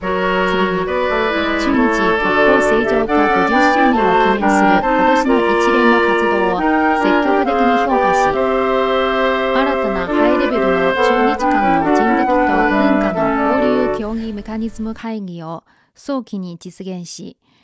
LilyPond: <<
  \new Staff \with { instrumentName = "flute" } { \time 4/4 \tempo 4 = 137 cis''2 d''2 | cis''4 d''4. e''8 fis''4 | g''4 a''4 g''4 a''4 | ais''2. g''4 |
gis''8 g''8 f''4 g''4 e''4~ | e''2. d''4 | e''4 fis''4 g''4 fis''4~ | fis''4 e''4. d''4. | }
  \new Staff \with { instrumentName = "oboe" } { \time 4/4 ais'2 b'2 | a'2. d''4~ | d''4 c''4 ais'4 c''4 | d''2. ais'4~ |
ais'4 c''4 d''4 c''4~ | c''2. a'8 b'8 | c''2 b'4 a'4 | b'2 a'2 | }
  \new Staff \with { instrumentName = "clarinet" } { \time 4/4 fis'2. e'4~ | e'4 fis'4. g'8 a'4 | d'8 e'8 fis'4 d'4 dis'4 | f'2. dis'4 |
f'8 g'8 gis'4 g'2~ | g'2. f'4 | g'4 a'4 d'8 e'8 fis'8 e'8 | d'2 cis'4 fis'4 | }
  \new Staff \with { instrumentName = "bassoon" } { \time 4/4 fis2 b8 a8 gis4 | a4 d2 d'8 cis'8 | b4 a4 g4 c'4 | ais2. dis'4 |
d'4 c'4 b4 c'4~ | c'2. d'4 | c'4 b8 a8 b8 cis'8 d'8 cis'8 | b8 a8 g4 a4 d4 | }
>>